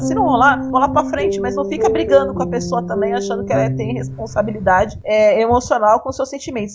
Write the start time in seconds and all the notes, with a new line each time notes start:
0.00 C4
1.17 G3
1.77 A3
2.06 G3
2.35 F3
2.92 G3
3.51 C3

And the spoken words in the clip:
Se não rolar, bola pra frente, mas não fica brigando com a pessoa também, achando que ela tem responsabilidade é, emocional com seus sentimentos.